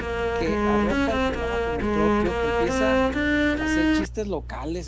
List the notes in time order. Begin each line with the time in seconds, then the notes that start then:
0.00 A#3
0.46 G#3
0.90 C#4
1.10 C4
1.34 A#3
1.81 G#3
2.26 A#3
2.67 C4
3.13 D4
3.57 D#4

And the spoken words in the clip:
que arropa el programa como propio, que empieza a hacer chistes locales.